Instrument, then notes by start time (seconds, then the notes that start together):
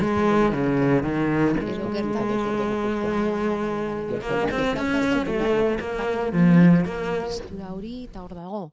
cello
0.00 G#3
0.52 C#3
1.03 D#3
1.60 G#3
4.21 A#3
4.50 C4
4.76 C#4
5.26 A3
5.79 A#3
6.32 F3
6.84 A#3